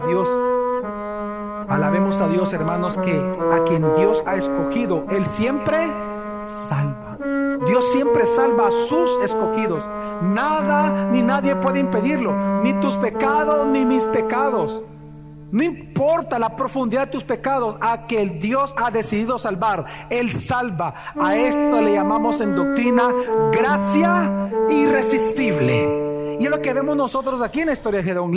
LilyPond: \new Staff \with { instrumentName = "bassoon" } { \time 4/4 \tempo 4 = 71 b4 gis4 g4 gis8 fis8 | e8 dis8 cis4 gis2~ | gis8 cis'8 b8 ais4 b8 a8 gis8~ | gis8 g4 fis4 g4 a8~ |
a4. d2~ d8~ | d1~ | d4 d'4. cis'8 b8 a8 | g4 a4 d2 | }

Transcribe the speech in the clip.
Dios. Alabemos a Dios, hermanos, que a quien Dios ha escogido, Él siempre salva. Dios siempre salva a sus escogidos. Nada ni nadie puede impedirlo, ni tus pecados ni mis pecados. No importa la profundidad de tus pecados, a que el Dios ha decidido salvar. Él salva. A esto le llamamos en doctrina gracia irresistible. Y es lo que vemos nosotros aquí en la historia de Gedón,